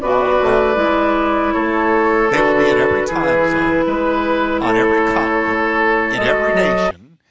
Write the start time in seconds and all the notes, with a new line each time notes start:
0.00 B3 F#4 B4 D5
0.41 A3
0.75 G#3 E4
1.53 A3 A4 C#5
2.30 D3 F#4 B4
3.07 E3 E4 G#4
3.86 G#3 B4
4.61 A3 A4 C#5
6.15 G#3 F#4 D#5
6.52 F#3